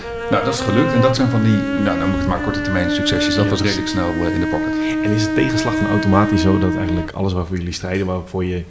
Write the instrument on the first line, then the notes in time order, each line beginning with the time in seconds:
cello
0.00 A#3
0.57 C4
1.17 C#4
2.37 D4
3.53 D#4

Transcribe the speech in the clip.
Nou, dat is gelukt. En dat zijn van die, nou, dan moet ik het maar korte termijn succesjes. Dat was redelijk snel uh, in de pocket. En is het tegenslag dan automatisch zo dat eigenlijk alles waarvoor jullie strijden, waarvoor je